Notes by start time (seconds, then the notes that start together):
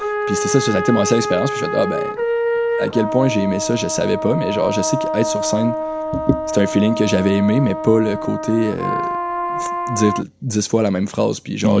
0.00 G#4
2.16 A#4
2.91 D#4
8.77 F4